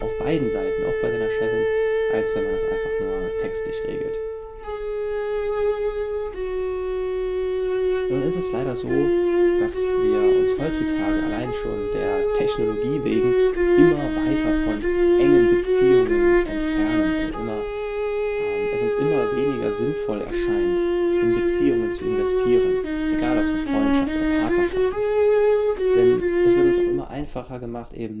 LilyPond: \new Staff \with { instrumentName = "viola" } { \time 4/4 \tempo 4 = 71 a'1~ | a'4. gis'2 fis'8~ | fis'2~ fis'8 f'4 fis'8~ | fis'8 dis'4 gis'2 fis'8 |
f'8 dis'4 f'4 fis'8 f'8 dis'8~ | dis'8 gis'2.~ gis'8 | f'2 fis'4 dis'4 | cis'8 dis'8 f'16 fis'16 gis'4 fis'8 f'4 | }